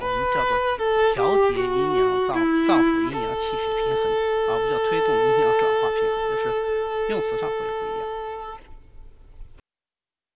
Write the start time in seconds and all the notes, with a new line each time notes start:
0.00 B4
0.78 A4
1.16 G4
1.56 F#4
2.34 E4
3.12 A4